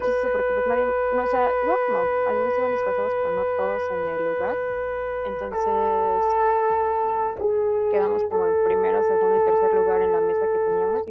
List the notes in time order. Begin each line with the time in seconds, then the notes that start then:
0.00 B4
5.51 A4
7.39 G#4
8.31 A4